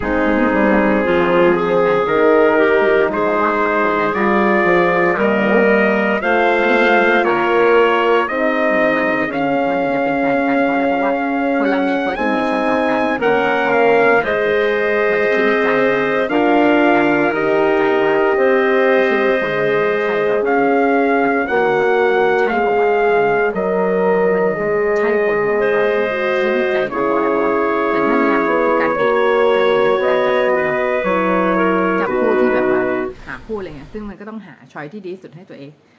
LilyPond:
<<
  \new Staff \with { instrumentName = "trumpet" } { \time 4/4 \tempo 4 = 58 gis'2 ais'4 c''4 | d''4 dis''4 f''4 cis''4 | dis''4 f''2~ f''16 fis''8 gis''16~ | gis''8. fis''8 f''8 dis''2 f''16~ |
f''8. dis''2. f''16~ | f''8. fis''4 f''4 dis''4~ dis''16~ | dis''2 cis''2~ | cis''4 dis''4 cis''4 b'4 | }
  \new Staff \with { instrumentName = "clarinet" } { \time 4/4 dis'4 f'8 gis'4 g'8 gis'4~ | gis'4 ais'4 c''4 ais'4 | gis'1~ | gis'8. ais'4 c''2 ais'16~ |
ais'4.~ ais'16 c''2 cis''16~ | cis''1~ | cis''8. c''4~ c''16 gis'2 | cis''4. b'4 ais'8 fis'4 | }
  \new Staff \with { instrumentName = "horn" } { \time 4/4 c'2 dis'2 | f'4 ais4 f'2 | dis'4 cis'2~ cis'8. dis'16~ | dis'8. cis'4 gis'2 f'16~ |
f'8. g'2 gis'4~ gis'16~ | gis'8. fis'4 gis'4 ais'4 gis'16~ | gis'4~ gis'16 fis'8. e'2 | fis'2 e'4 dis'4 | }
  \new Staff \with { instrumentName = "bassoon" } { \time 4/4 gis8 g8 f4 dis4 gis4 | g8 f8 g4 a4 ais4 | c'4 cis'2~ cis'8. c'16~ | c'8. ais4 gis4 c'4 d'16~ |
d'8. dis'4 c'4 gis4 cis'16~ | cis'8. ais4 gis4 fis4 gis16~ | gis2 cis4 cis'8 b8 | ais4 b4 fis4 b,4 | }
>>